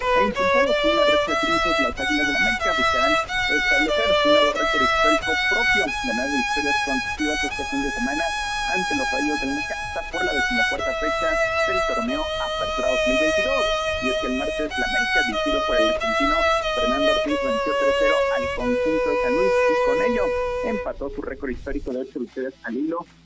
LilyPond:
\new Staff \with { instrumentName = "violin" } { \time 4/4 \tempo 4 = 92 b'8 cis''8 d''4 e''4 fis''4 | e''4 fis''4 d''4 e''4 | fis''4 gis''2 fis''8 gis''8~ | gis''2.~ gis''8 fis''8~ |
fis''8 e''2 dis''4.~ | dis''2~ dis''8 fis''4 dis''8~ | dis''8 e''4 dis''4 cis''4.~ | cis''8 b'2.~ b'8 | }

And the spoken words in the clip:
E impulsados una red de triunfos, las Águilas del América buscarán establecer su nuevo récord histórico propio de nueve victorias consecutivas este fin de semana ante los Rayos del Necaxa por la decimocuarta fecha del torneo Apertura 2022. Y es que el martes la América, dirigido por el argentino Fernando Ortiz, venció 3-0 al conjunto de San Luis y con ello empató su récord histórico de ocho victorias al hilo